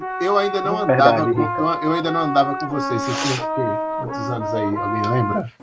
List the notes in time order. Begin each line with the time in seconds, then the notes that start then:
0.00 F#4
1.36 F4
2.04 F#4
2.70 C#4
3.39 D#4
4.09 C#4
4.38 D#4
4.74 F4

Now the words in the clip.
eu ainda não Verdade, andava com, Rica. eu, eu ainda não andava com vocês. Vocês tinham o quê? Quantos anos aí? Alguém lembra?